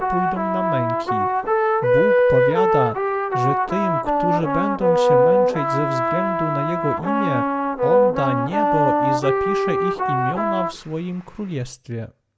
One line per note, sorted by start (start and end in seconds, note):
0.00 0.35 F#4
0.35 1.07 E4
1.07 1.44 F#4
1.46 1.83 A4
1.83 2.54 B4
2.54 2.91 A4
2.95 3.31 G4
3.31 3.68 F#4
3.68 4.05 E4
4.05 4.42 D4
4.42 4.79 C#4
4.79 5.53 B3
5.54 7.02 E4
7.03 7.77 C#4
7.77 8.13 B3
8.13 8.50 C#4
8.51 9.22 D4
9.22 9.96 G4
9.98 10.35 F#4
10.36 10.73 E4